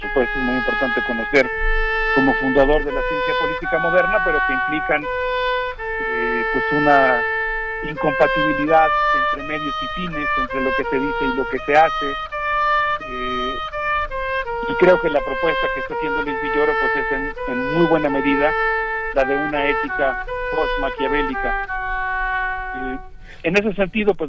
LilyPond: \new Staff \with { instrumentName = "oboe" } { \time 4/4 \tempo 4 = 83 gis'2 a'2 | b'4 fis'2 b'4 | a'2. c''4 | d''4 dis''4 d''8 c''8 ais'4 |
dis''4 d''4 dis''4 d''8 c''8 | ais'4 c''4 ais'8 a'4. | b'4 a'4. g'8 a'8 fis'8 | b'4 a'8 g'8 fis'2 | }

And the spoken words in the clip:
supuesto es muy importante conocer como fundador de la ciencia política moderna pero que implican eh, pues una incompatibilidad entre medios y fines, entre lo que se dice y lo que se hace. Eh, y creo que la propuesta que está haciendo Luis Villoro pues es en, muy buena medida la de una ética post-maquiavélica. Eh, en ese sentido, pues